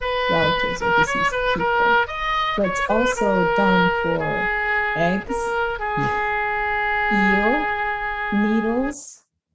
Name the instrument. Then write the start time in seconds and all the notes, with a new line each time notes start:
oboe
0.00 B4
0.80 A#4
1.06 C#5
1.31 B4
1.59 A#4
2.07 D#5
2.63 C#5
2.89 B4
3.16 A#4
4.19 G#4
5.28 A#4
5.79 G#4